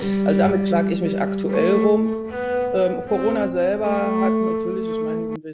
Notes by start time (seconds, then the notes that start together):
0.00 G3
1.53 A3
2.30 B3
3.07 C4
3.83 A3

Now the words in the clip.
Also damit schlage ich mich aktuell rum. Ähm, Corona selber hat natürlich, ich meine, wir